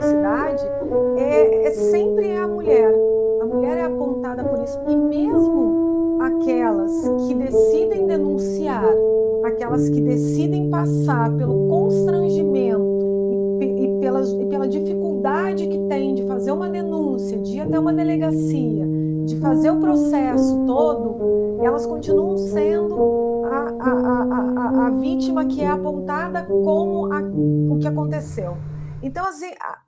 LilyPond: \new Staff \with { instrumentName = "tuba" } { \time 4/4 \tempo 4 = 68 d'8 cis'8 b8 a8 gis4 a4 | b4 cis'8 d'8 e'2 | b8 a8 g4 a4 d4~ | d4 g2.~ |
g1 | dis2 dis'8 d'8 c'8 ais8 | gis8 ais8 g8 gis8 ais4 b4 | c'4 fis4 g4 d4 | }